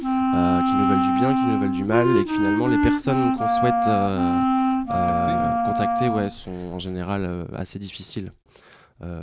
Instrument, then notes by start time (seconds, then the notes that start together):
clarinet
0.00 C4
1.89 F4
2.25 D#4
2.61 D4
3.04 C4
3.36 A#3
4.13 C4
4.85 A#3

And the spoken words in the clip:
euh, qui nous veulent du bien, qui nous veulent du mal et que finalement les personnes qu'on souhaite euh, Contacter, euh, ouais. contacter, ouais, sont en général euh, assez difficiles.